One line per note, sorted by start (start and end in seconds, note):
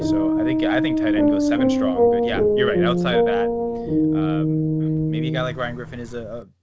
0.00 1.15 D#4
1.17 1.56 D4
1.57 1.95 C4
1.95 2.33 A#3
2.36 2.73 G#3
2.73 3.11 F3
3.11 3.87 A#3
3.87 5.41 D#3